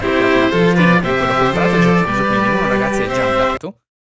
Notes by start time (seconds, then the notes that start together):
0.00 C4 E4 G4 C5
0.51 F3 F4 A4
0.74 B4 D5
1.03 C3 G4 C5 E5
1.52 F3 A4 D5
2.04 G3 G4 B4
3.05 C4 C5 E5